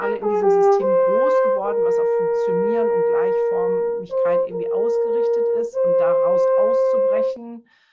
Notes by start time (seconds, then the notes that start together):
0.00 A#4
0.22 G#4
0.42 G4
0.80 C5
1.64 A#4
4.09 C5
4.50 A#4
5.73 C5